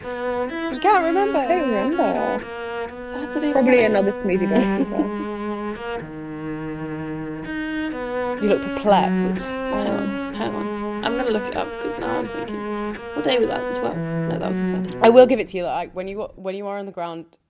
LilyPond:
\new Staff \with { instrumentName = "cello" } { \time 4/4 \tempo 4 = 125 b4 e'8 dis'8 cis'4 c'4 | cis'8 b8 ais4 b2~ | b4 g4 gis2 | ais8 dis2. dis'8~ |
dis'8 b4 cis'4 fis4 c'8~ | c'8 cis'4 gis4. cis'8 b8 | ais4 b8 ais8 gis4 ais4 | b4 e4 fis4 b,4 | }